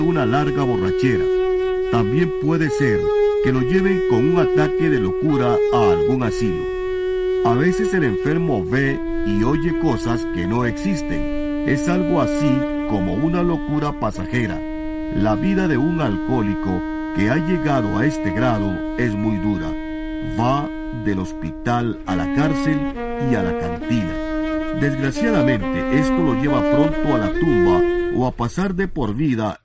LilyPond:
\new Staff \with { instrumentName = "viola" } { \time 4/4 \tempo 4 = 68 fis'2. gis'4 | fis'2 gis'4 fis'4~ | fis'2 e'2 | d'1 |
dis'1~ | dis'1~ | dis'4 cis'4 ais4 dis'4~ | dis'8 d'8 c'4 d'8 dis'8 f'4 | }